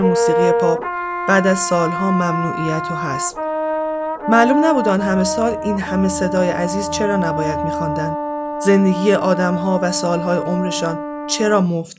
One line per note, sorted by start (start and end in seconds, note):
0.00 0.81 A#3
0.83 3.33 F4
3.35 4.19 D#4
4.19 4.97 D4
4.97 5.80 D#4
5.84 11.66 D4